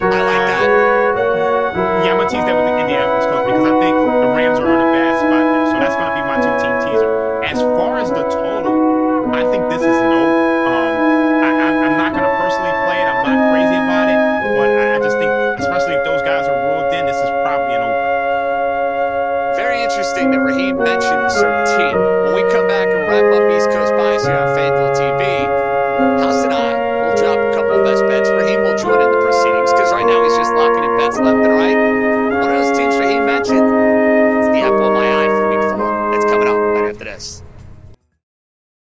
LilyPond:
<<
  \new Staff \with { instrumentName = "trumpet" } { \time 4/4 \tempo 4 = 52 cis''4 fis''2. | gis''2 fis''2~ | fis''8 gis''2 a''4 gis''8~ | gis''4 fis''8 f''2~ f''8~ |
f''2 fis''8 f''8 dis''4~ | dis''4 f''2. | dis''4 f''4 cis''4 dis''4 | f''4 dis''4 cis''4 c''4 | }
  \new Staff \with { instrumentName = "horn" } { \time 4/4 ais'8 b'8 cis''8 ais'8 b'2~ | b'4 cis''4. b'4.~ | b'2~ b'8 cis''4 dis''8~ | dis''8 c''4 cis''2~ cis''8~ |
cis''1 | c''4 cis''2.~ | cis''4 c''4 ais'4 gis'4~ | gis'2 ais'4 gis'4 | }
  \new Staff \with { instrumentName = "trombone" } { \time 4/4 fis'4. e'8 dis'8 e'8 fis'8 dis'8 | e'2~ e'8 dis'8 e'8 fis'8 | dis'8 e'2. dis'8~ | dis'8 gis'2.~ gis'8~ |
gis'2 fis'8 gis'8 ais'4 | gis'2. ais'4~ | ais'4 f'2 dis'4 | cis'4 dis'2. | }
  \new Staff \with { instrumentName = "tuba" } { \time 4/4 fis8 gis8 ais8 fis8 b8 cis'8 dis'8 b8 | e'8 dis'8 cis'8 b8 a8 b8 cis'8 dis'8 | b8 e'4 dis'4 cis'4 c'8~ | c'8 gis4 cis'2~ cis'8~ |
cis'4. c'8 ais8 gis8 fis4 | gis4 cis4 cis'8 c'8 ais8 gis8 | g4 a4 ais4 c'4 | cis'4 c'4 g4 gis4 | }
>>